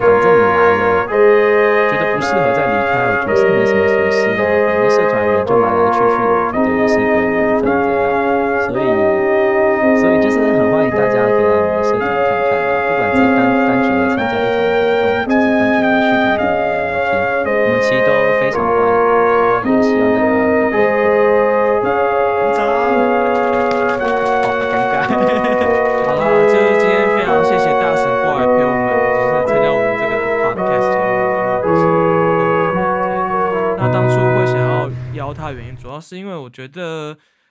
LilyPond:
<<
  \new Staff \with { instrumentName = "trumpet" } { \time 4/4 \tempo 4 = 55 cis''4 dis''4 f''4 dis''4~ | dis''4 cis''4 dis''4 f''4 | dis''2. f''4~ | f''4 g''4 gis''8 g''8 f''4 |
dis''4 cis''4 dis''2 | f''2 fis''4 dis''4 | e''4 fis''4 dis''4 e''4 | dis''4 cis''2 b'4 | }
  \new Staff \with { instrumentName = "horn" } { \time 4/4 ais'4 c''4 cis''2 | c''4 ais'4 gis'2 | g'4 gis'4 c''4 cis''4~ | cis''2 dis''4. cis''8 |
c''4 ais'4 gis'8 ais'8 c''4 | cis''2. b'4~ | b'4 cis''4 b'4. ais'8 | b'2~ b'8 ais'8 fis'4 | }
  \new Staff \with { instrumentName = "trombone" } { \time 4/4 f'4 gis'2 ais'4 | gis'4 f'4 dis'4 cis'4 | dis'2 gis'2~ | gis'4 ais'4 gis'2~ |
gis'4 f'4 dis'4 gis'4~ | gis'2 fis'2 | gis'4 fis'2 e'4 | fis'4 gis'4 fis'8. e'16 dis'4 | }
  \new Staff \with { instrumentName = "tuba" } { \time 4/4 ais4 gis4 cis'4 g4 | gis4 ais4 c'4 cis'4~ | cis'4 c'4 gis4 cis'4 | c'4 ais4 c'4 cis'4 |
gis4 ais4 c'4 gis4 | cis'4 b4 ais4 b8 ais8 | gis4 ais4 b8 ais8 gis4 | fis4 e4 fis4 b,4 | }
>>